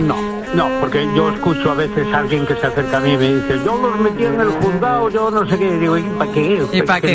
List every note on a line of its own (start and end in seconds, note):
0.00 0.44 G#3
0.45 0.90 C4
0.90 1.36 G#3
1.36 1.82 C#4
1.85 2.31 G#3
2.31 2.77 A#3
2.77 3.21 C4
3.21 3.67 C#4
3.69 4.15 G#3
4.15 4.38 C#3
4.38 4.62 D#3
4.63 4.82 F3
4.82 5.05 C#3
5.09 6.92 G#3